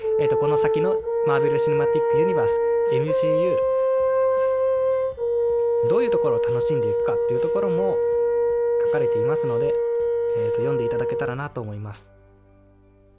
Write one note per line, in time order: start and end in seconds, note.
0.00 1.03 A4
1.03 3.07 A#4
3.07 5.13 C5
5.17 11.37 A#4